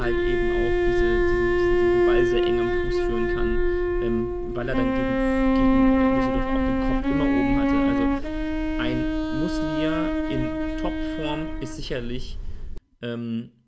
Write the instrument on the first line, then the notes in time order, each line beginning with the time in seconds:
viola
0.00 F4
4.71 C4
7.02 C#4
8.23 D#4